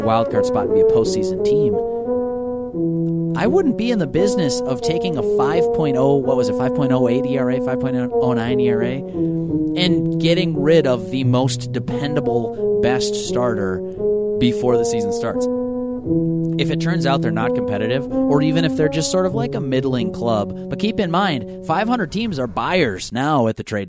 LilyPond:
\new Staff \with { instrumentName = "tuba" } { \time 4/4 \tempo 4 = 87 cis'8 b8 a8 fis8 gis8 ais8 b4 | e4 fis4 b4 ais8 gis8 | ais4 b2~ b8. ais16~ | ais16 gis8 fis8 e8 dis8 e4 fis8.~ |
fis16 b,4 b8 ais8 gis4 fis8.~ | fis16 gis4 ais4 b4 e8.~ | e4~ e16 b4 c'4 cis'8. | cis4 fis2. | }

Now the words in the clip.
wild card spot and be a postseason team, I wouldn't be in the business of taking a 5.0, what was it, 5.08 ERA, 5.09 ERA, and getting rid of the most dependable, best starter before the season starts. If it turns out they're not competitive, or even if they're just sort of like a middling club, but keep in mind, 500 teams are buyers now at the trade